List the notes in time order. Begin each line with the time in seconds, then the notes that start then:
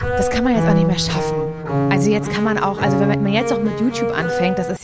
0.01 B3
0.55 E3
1.11 D#3
1.67 C#3
2.24 G#3
2.80 C#3
3.36 A#3
3.63 G#3
3.90 A#3
4.20 B3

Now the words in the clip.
das kann man jetzt auch nicht mehr schaffen. Also jetzt kann man auch, also wenn man jetzt auch mit YouTube anfängt, das ist